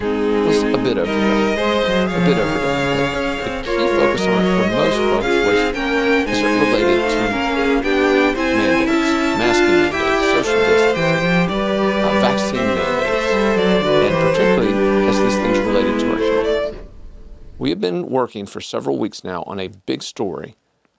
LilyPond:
<<
  \new Staff \with { instrumentName = "violin" } { \time 4/4 \tempo 4 = 115 gis'2 dis''2 | f''2. cis''4 | dis''2 f''4 g''4 | gis''4 f''2 g''4 |
gis''4 a''2 g''4 | f''4 g''4 d''2 | e''2 d''4 c''4 | b'2. c''8 d''8 | }
  \new Staff \with { instrumentName = "violin" } { \time 4/4 dis'2 ais'4 c''4 | cis''2. f'4 | ais'8 cis''8 c''8 ais'8 gis'4 ais'4 | c''2 ais'8 gis'8 g'4 |
c''4 e''4 f''4 e''8 d''8 | c''2 b'2 | c''2~ c''8 b'4 a'8 | g'4. f'8 e'2 | }
  \new Staff \with { instrumentName = "viola" } { \time 4/4 c'2 dis'4 gis'4~ | gis'2. ais'4~ | ais'4 gis'8 fis'8 f'8 dis'8 cis'4 | dis'4 f'8 dis'8 cis'4 d'4 |
e'2 f'4 g'4 | a'4 g'2.~ | g'4 a'4. fis'8 g'8 a'8 | d'2 b4 a4 | }
  \new Staff \with { instrumentName = "cello" } { \time 4/4 gis2 g4 gis8 fis8 | f8 dis8 cis4 cis'8 c'8 ais8 gis8 | fis4 gis4 cis'8 c'8 ais4 | gis4 a4 ais4 b4 |
c'4 cis'4 d'4 e'4 | a4 e8 f8 g2 | c'8 b8 a8 g8 fis8 d8 e8 fis8 | g2 gis4 a4 | }
>>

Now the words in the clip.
was a bit overdone. A bit overdone. But the key focus on it for most folks was as it related to mandates, masking mandates, social distancing, uh, vaccine mandates, and particularly as these things related to our children. We have been working for several weeks now on a big story